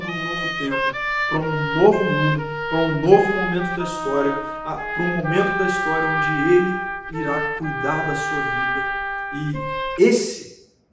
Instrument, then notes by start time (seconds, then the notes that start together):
oboe
0.00 D#5
0.70 C5
0.92 D5
1.41 A#4
1.91 C5
2.37 A#4
3.10 G#4
3.58 G4
3.78 D#4
4.77 G#4
5.23 G4
7.13 A4
7.63 G4
9.53 C5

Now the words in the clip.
para um novo tempo, para um novo mundo, para um novo momento da história, para um momento da história onde Ele irá cuidar da sua vida. E esse